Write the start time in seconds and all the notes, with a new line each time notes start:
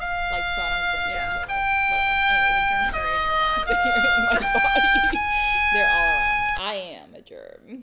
0.00 F5
1.48 G5
2.93 D#5
3.66 F5
4.41 G5
5.13 G#5